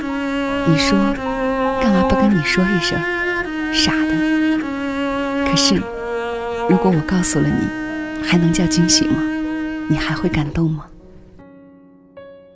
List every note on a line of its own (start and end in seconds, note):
0.00 1.15 C#4
1.15 2.31 C4
2.31 3.44 F4
3.44 4.59 D#4
4.61 5.76 C#4
5.77 6.92 A#3
6.95 10.41 D#4